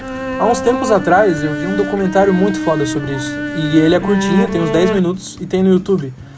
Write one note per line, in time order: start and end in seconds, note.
0.00 0.97 C4
0.97 1.97 D4
2.00 2.98 D#4
2.98 3.98 D4
4.02 4.47 G3
4.47 4.97 A3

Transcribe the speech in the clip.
Há uns tempos atrás, eu vi um documentário muito foda sobre isso. E ele é curtinho, tem uns 10 minutos e tem no YouTube.